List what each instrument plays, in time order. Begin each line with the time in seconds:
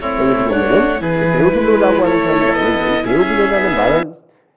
0.00 cello A3, viola C4, oboe E4, violin C#5
0.49 viola D4, oboe F#4
0.98 cello E3, viola E4, oboe G#4, violin B4
1.53 cello G#3, oboe B4
2.02 cello A3, oboe A4, violin C#5
2.53 cello B3, violin D#5
3.04 cello C#4, oboe G#4, violin E5
3.54 cello B3, viola D#4